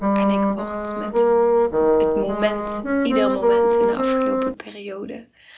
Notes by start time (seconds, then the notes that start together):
0.00 G3
0.56 G#3
1.12 A#3
1.71 D#3
2.26 G#3
2.83 C#4
3.09 C4
3.40 A#3
3.95 C4